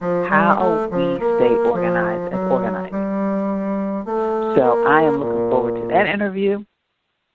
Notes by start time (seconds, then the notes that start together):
0.01 F3
0.28 G3
0.58 A3
0.90 F3
1.19 A#3
1.73 F3
2.31 F#3
2.91 G3
4.05 A3
4.61 A#3
5.20 A#2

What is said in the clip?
how we stay organized as organizers. So I am looking forward to that interview.